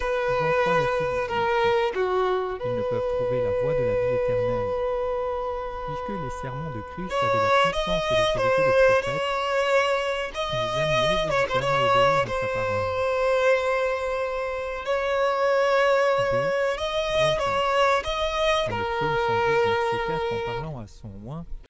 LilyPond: \new Staff \with { instrumentName = "violin" } { \time 4/4 \tempo 4 = 93 b'2 ais'4 fis'4 | b'1~ | b'2. cis''4 | dis''4 c''4 cis''2 |
dis''4. cis''16 c''16 cis''4 c''4~ | c''2. cis''4~ | cis''2 dis''4 cis''4 | dis''4 ais'2. | }